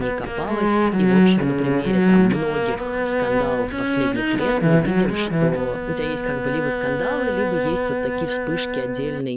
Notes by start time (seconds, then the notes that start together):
0.00 B3
0.25 A#3
0.48 G#3
0.92 F#3
1.41 C#3
1.84 F#3
2.32 A#3
2.78 B3
3.71 C#4
4.15 D#4
4.38 B3
4.61 E3
4.86 F#3
5.09 G#3
5.30 E3
5.55 B3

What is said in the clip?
ней копалась. И, в общем, на примере там многих скандалов последних лет мы видим, что у тебя есть как бы либо скандалы, либо есть вот такие вспышки отдельной